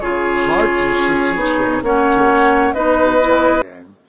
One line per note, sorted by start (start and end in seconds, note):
0.00 0.91 C#3
0.00 1.36 F4
0.00 1.83 G#4
0.00 1.82 C#5
0.91 1.35 C#4
1.35 1.81 B3
1.35 1.82 D#4
1.82 2.73 A#3
1.82 2.75 C#4
1.82 2.74 C#5
1.82 2.73 F#5
2.73 3.62 B3
2.73 3.20 D#4
2.73 3.62 B4
2.73 3.62 D#5
3.20 3.62 E4